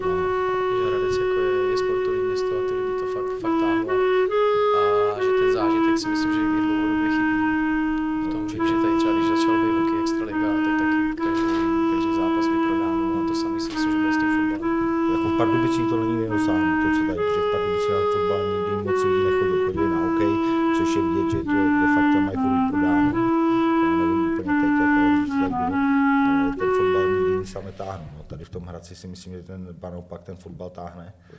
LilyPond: \new Staff \with { instrumentName = "clarinet" } { \time 4/4 \tempo 4 = 70 fis'1 | e'8 fis'8 gis'4 fis'8 e'8 dis'4~ | dis'2 e'2 | dis'4 e'2. |
dis'4 e'2 dis'4 | gis'2 fis'4 e'4~ | e'4 d'4 c'8 d'8 e'4~ | e'8 d'4 cis'16 b16 cis'4 fis'4 | }